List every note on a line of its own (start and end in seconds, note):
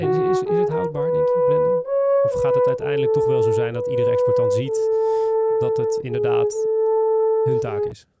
0.01 0.46 F#4
0.46 0.69 G#4
0.70 0.93 A#4
0.94 1.84 B4
1.84 2.31 C#5
2.31 2.77 B4
2.79 3.72 A4
3.73 4.64 B4
4.64 6.04 A4
6.07 6.51 G#4
6.51 7.66 A4
7.66 7.89 G#4